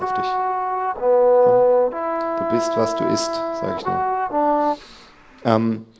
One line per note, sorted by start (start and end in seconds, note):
0.00 0.95 F#4
0.98 1.91 B3
1.91 3.81 E4
3.84 4.30 F#4
4.30 4.78 D4